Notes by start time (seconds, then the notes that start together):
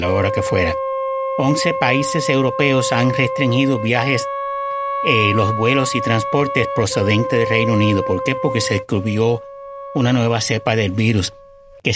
0.00 C5
3.91 C#5
6.89 C5
8.85 C#5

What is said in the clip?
la hora que fuera. 11 países europeos han restringido viajes, eh, los vuelos y transportes procedentes del Reino Unido. ¿Por qué? Porque se descubrió una nueva cepa del virus que